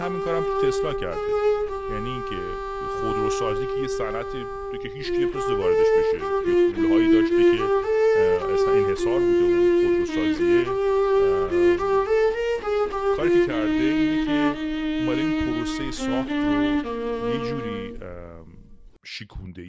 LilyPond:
\new Staff \with { instrumentName = "viola" } { \time 4/4 \tempo 4 = 107 g'2 gis'4 g'4~ | g'1~ | g'4 f'8 g'8 a'4 g'8 f'8 | e'4 f'8 g'8 a'4 g'4 |
f'2 dis'8 f'8 g'4~ | g'8 f'8 g'8 a'8 ais'8 gis'8 g'8 f'8 | dis'4. d'8 dis'2~ | dis'8 c'8 d'4 ais2 | }